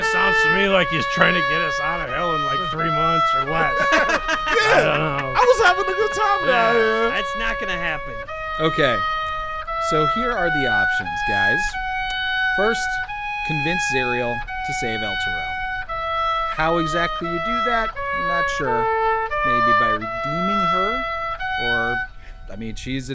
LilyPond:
\new Staff \with { instrumentName = "oboe" } { \time 4/4 \tempo 4 = 87 a'4 cis''2 dis''4 | e''4 cis''4 dis''4 cis''4~ | cis''1 | dis''2 e''4 fis''4 |
gis''4 fis''2 gis''4~ | gis''4 fis''2 e''4 | dis''4 e''4 cis''4 a'4 | d''4 e''2 fis''4 | }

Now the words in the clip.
of sounds to me like he's trying to get us out of hell in like three months or less. I don't know. I was having a good time down here. That's not gonna happen. Okay. So here are the options, guys. First, convince Zariel to save Elturel. How exactly you do that, you're not sure. Maybe by redeeming her or I mean, she's a